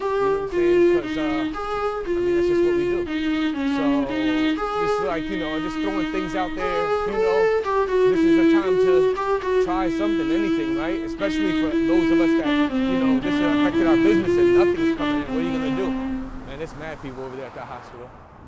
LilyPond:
\new Staff \with { instrumentName = "viola" } { \time 4/4 \tempo 4 = 118 g'4 f'4 dis'4 gis'4 | f'2 dis'4 cis'4 | dis'4 gis'4 dis'2~ | dis'4 gis'4 a'4 g'8 fis'8 |
e'4 fis'4 g'8 fis'8 e'4~ | e'2 dis'4 e'4~ | e'8 d'8 c'4 d'4 e'4 | f'4 e'8 d'8 c'2 | }